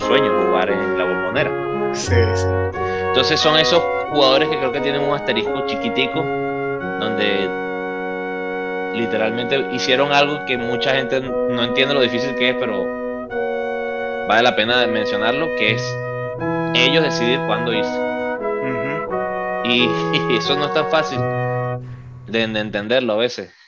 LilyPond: <<
  \new Staff \with { instrumentName = "trumpet" } { \time 4/4 \tempo 4 = 88 gis'4 ais'4 gis'4 fis'4 | cis''4 dis''8 f''8 fis''2 | f''2 fis''2~ | fis''1~ |
fis''8 dis''2. fis''8~ | fis''4. dis''2~ dis''8 | gis''2 fis''4 e''4 | dis''4 cis''2 dis''4 | }
  \new Staff \with { instrumentName = "horn" } { \time 4/4 dis'8 f'8 fis'4 f'4 cis'4 | ais'4 b'4 ais'4 gis'4~ | gis'8 ais'8 gis'4 ais'2~ | ais'2.~ ais'8 cis''8~ |
cis''8 b'2. cis''8~ | cis''4. b'2~ b'8~ | b'1~ | b'2 ais'4 b'4 | }
  \new Staff \with { instrumentName = "trombone" } { \time 4/4 c'4 cis'4. gis8 ais4 | fis'2. dis'4 | cis'1~ | cis'2.~ cis'8 fis'8~ |
fis'1~ | fis'1 | e'2 dis'4 e'4 | fis'4 gis'4 fis'2 | }
  \new Staff \with { instrumentName = "tuba" } { \time 4/4 gis4 fis4 cis4 fis,4 | fis4 b8 cis'8 dis'8 ais8 b8 gis8 | cis'4 cis4 fis2~ | fis2.~ fis8 ais8~ |
ais8 b2. ais8~ | ais4. b4. b,4 | e2 b4 gis4 | fis4 e4 fis4 b,4 | }
>>